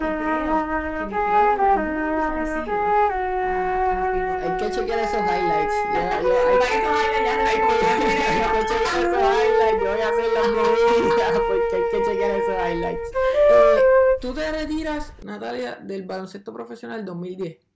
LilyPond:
\new Staff \with { instrumentName = "flute" } { \time 4/4 \tempo 4 = 135 dis'2~ dis'8 gis'4 g'8 | dis'2 gis'4 fis'4~ | fis'2. gis'4~ | gis'2 b'4 a'4~ |
a'1 | f'8 g'8 a'4 ais'2~ | ais'1~ | ais'4. c''8 d''4 c''4 | }